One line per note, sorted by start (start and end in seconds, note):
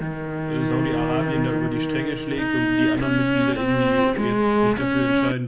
0.00 2.37 D#3
2.37 2.96 D#4
3.00 3.55 C#4
3.55 4.14 C4
4.17 4.76 G#3
4.77 5.32 C#4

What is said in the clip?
Saudi-Arabien da über die Stränge schlägt und die anderen Mitglieder irgendwie jetzt sich dafür entscheiden,